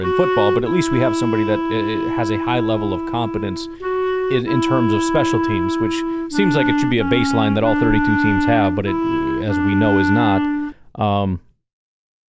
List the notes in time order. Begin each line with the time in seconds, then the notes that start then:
0.01 F#4
0.62 E4
3.80 F#4
4.43 E4
6.30 D4
6.96 C#4
7.60 D4
8.82 E4
9.45 D4